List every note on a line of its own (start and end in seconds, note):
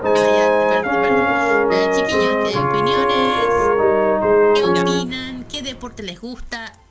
0.00 0.85 G#3
0.00 0.84 D#4
0.00 0.84 C5
0.00 0.83 G#5
0.83 2.09 C#4
0.83 1.06 C#4
0.83 1.26 G#4
0.83 1.67 F5
1.06 1.27 C4
1.26 1.48 A#3
1.26 2.10 A#4
1.48 1.68 G#3
1.68 2.10 F#3
1.68 2.52 D#5
2.09 2.53 G#3
2.09 2.51 C4
2.09 3.37 G#4
2.53 2.95 C#3
2.53 3.77 F4
2.53 4.21 C#5
2.95 3.13 C#4
3.13 3.34 C4
3.36 3.57 A#3
3.36 4.21 A#4
3.58 3.79 G#3
3.77 4.21 G3
3.77 4.61 D#4
4.21 4.62 G#3
4.21 5.05 G#4
4.21 4.61 C5
4.61 5.04 F3
4.61 5.06 C#4
4.61 5.03 C#5